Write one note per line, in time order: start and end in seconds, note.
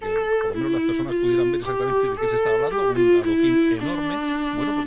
0.01 0.54 A4
0.54 1.08 E4
1.08 1.62 F4
1.64 2.16 G4
2.16 2.70 A4
2.70 2.95 G4
2.95 3.22 F4
3.24 3.78 E4
3.80 4.86 D4